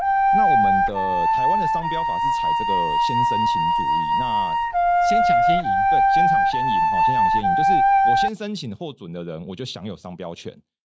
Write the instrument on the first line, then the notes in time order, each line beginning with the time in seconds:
flute
0.00 G5
0.94 A5
1.82 A#5
4.72 F5
5.63 G5
6.51 A5
7.41 G5